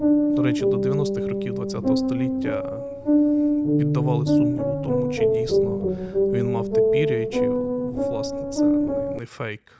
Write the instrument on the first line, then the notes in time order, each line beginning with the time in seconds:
tuba
0.00 D4
0.59 G3
1.84 C4
2.44 C#4
3.05 D4
3.64 D3
4.26 D4
4.57 C#4
4.87 B3
5.17 A3
5.50 G3
5.82 F#3
6.13 G3
6.71 A3
7.32 B3
7.96 C#4
8.56 D4
8.87 C#4